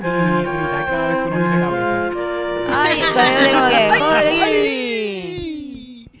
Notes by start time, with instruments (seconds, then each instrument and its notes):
0.00 cello F3, clarinet F4 G#5, flute C5
0.44 cello A#3, flute C#5, clarinet G5
0.86 cello C4, clarinet E4, flute C5
1.29 cello F3, clarinet F4 G#5
1.68 cello G#3, clarinet F5
2.13 cello A#3, flute A#4, clarinet D5
2.58 cello A#2
2.77 clarinet D#5
2.96 cello D#3, clarinet G4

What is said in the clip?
y gritar cada vez que uno dice cabeza. Ay, entonces, como que, ¡ay!